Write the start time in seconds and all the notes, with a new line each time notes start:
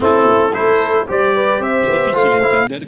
0.00 A3 C4 E4 A4
0.52 E4 A4 C5
1.07 G3 G4 C5 D5
1.35 B4
1.59 C4 C5 E5
1.88 B3
2.13 A3 F4 F5
2.42 E4